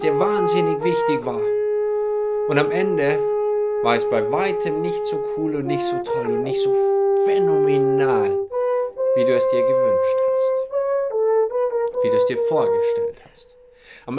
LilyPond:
\new Staff \with { instrumentName = "horn" } { \time 4/4 \tempo 4 = 146 gis'2 ais'4 gis'4~ | gis'1~ | gis'1~ | gis'4.~ gis'16 f'4 ais'8 gis'8 g'16~ |
g'1~ | g'8. b'4 c''2~ c''16~ | c''2 cis''4 a'4 | b'8 ais'8 b'4 ais'2 | }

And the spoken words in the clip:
dir wahnsinnig wichtig war? Und am Ende war es bei weitem nicht so cool und nicht so toll und nicht so phänomenal, wie du es dir gewünscht hast. Wie du es dir vorgestellt hast. Am